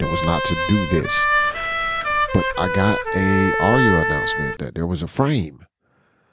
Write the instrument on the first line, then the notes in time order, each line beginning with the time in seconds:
oboe
0.01 C5
1.02 D5
1.53 E5
2.04 D5
2.28 C5
2.54 B4
3.04 A4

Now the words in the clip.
It was not to do this, but I got a audio announcement that there was a frame,